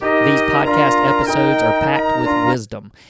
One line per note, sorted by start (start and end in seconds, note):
0.00 0.64 D#4
0.00 0.64 G4
0.00 2.55 A#4
0.00 0.65 D#5
0.64 1.28 D4
0.64 1.28 F4
0.64 1.26 A#5
1.26 2.24 D#4
1.26 2.23 D#4
1.26 1.90 G5
1.93 2.55 A#5
2.23 2.55 D4
2.23 2.55 F4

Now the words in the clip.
These podcast episodes are packed with wisdom.